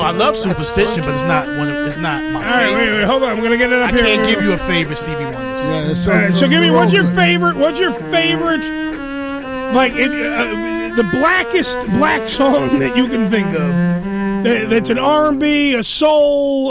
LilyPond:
\new Staff \with { instrumentName = "cello" } { \time 4/4 \tempo 4 = 124 a4 ais4 c'4 d'4 | dis'4 c'4 ais2 | c'4 d'8 c'8 ais4 c'4 | f2.~ f8 ais8~ |
ais8 dis4 dis'4 cis'4 c'8~ | c'8 d'4 e'4 f'4 ais8 | b8 g8 a8 b8 c'8 b8 a8 g8 | f4 g4 c2 | }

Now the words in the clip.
I love superstition, but it's not one of. It's not my. All right, favorite. wait, wait, hold on. I'm gonna get it up I here. I'm can't give go- you a favorite Stevie Wonder song. Yeah, so, All right, so give me what's your favorite? What's your favorite? Like if, uh, the blackest black song that you can think of, that, that's an R and B, a soul,